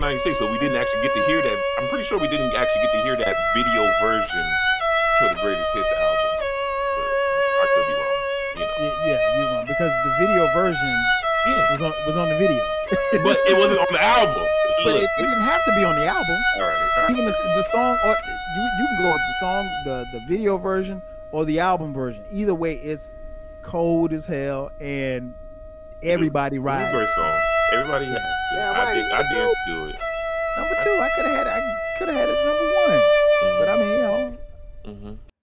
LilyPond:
\new Staff \with { instrumentName = "violin" } { \time 4/4 \tempo 4 = 56 cis''2 dis''4 e''4 | fis''8 e''8 dis''4 cis''2 | dis''4 e''4 fis''8 e''8 dis''4 | cis''4 dis''4 e''4 fis''8 e''8 |
dis''8 e''8 fis''2 dis''4~ | dis''1~ | dis''4 e''4 fis''2 | e''2 d''2 | }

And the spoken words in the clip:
'96, but we didn't actually get to hear that. I'm pretty sure we didn't actually get to hear that video version till the greatest hits album. But um, I could be wrong. You know. Yeah, you're wrong because the video version yeah was on was on the video but it wasn't on the album but Look, it, it, didn't have to be on the album all right, all right. even the, the song or you you can go with the song the the video version or the album version either way it's cold as hell, and everybody it's, rides. It's a great song. Everybody yeah. has to. Yeah, I, did, I danced to it. Number two, I could have had. I could have had it at number one, mm-hmm. but I mean, you know, mm-hmm.